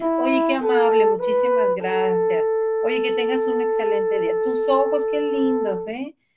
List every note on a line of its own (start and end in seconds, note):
0.00 0.60 E4
0.61 1.19 A4
1.19 1.79 B4
1.80 5.98 A4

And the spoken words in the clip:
Oye, qué amable, muchísimas gracias. Oye, que tengas un excelente día. Tus ojos, qué lindos, ¿eh?